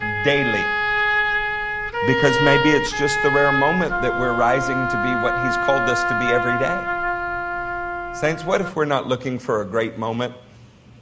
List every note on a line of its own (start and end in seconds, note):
0.00 1.93 G#4
1.93 2.89 A#4
2.91 3.88 G#4
3.88 8.71 F4